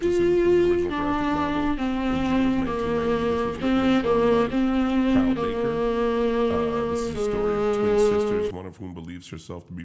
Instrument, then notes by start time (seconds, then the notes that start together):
viola
0.01 F4
0.90 D4
1.77 C4
2.66 A#3
3.60 C4
4.04 A#3
4.50 C4
5.35 A#3
7.14 G#3